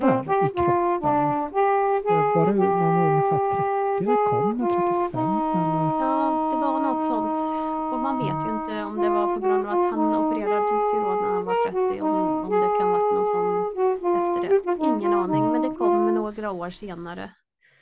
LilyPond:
\new Staff \with { instrumentName = "saxophone" } { \time 4/4 \tempo 4 = 118 c'8 g'8 f'4 d'4 g'4 | gis'4 g'2. | gis'4 f'4 dis'2~ | dis'1~ |
dis'4. f'4 fis'8 f'8 dis'8~ | dis'8 gis'2 ais'8 fis'8 dis'8~ | dis'8 gis'2~ gis'8 fis'8 f'8~ | f'8 g'16 f'16 dis'8 f'8 dis'4 f'4 | }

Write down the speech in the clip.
där i kroppen. Eh, Var det när han var ungefär 30 det kom, 35 eller? ja, det var något sånt. Och man vet Mm. ju inte om det var på grund av att han opererades ju då när han var 30, om, om det kan varit någon sån efter det. Ingen aning, Mm. men det kom några år senare.